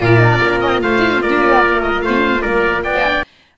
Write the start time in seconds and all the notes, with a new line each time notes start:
0.00 A#2 F4 A#4 D5
0.41 A#3
0.60 D#5
0.82 A3 C5 F5
1.21 A#3 A#4 D5
1.82 D#5
2.01 A3 C5 F5
2.41 A#3 A#4 D5
2.83 B3 D5 G5
3.03 D4